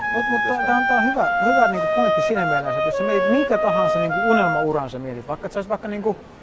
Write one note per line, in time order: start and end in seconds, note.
0.00 0.57 G#5
0.57 1.15 G5
1.20 1.73 F5
1.73 2.31 D#5
2.34 2.63 F5
2.63 2.92 D#5
2.92 3.50 C#5
3.50 4.08 D#5
4.08 4.66 F5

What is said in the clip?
Mutta mut, tämä on, on hyvä, hyvä niinku pointti siinä mielessä, että jos sä mietit minkä tahansa niinku unelmauran sä mietit, vaikka sä vaikka niinku,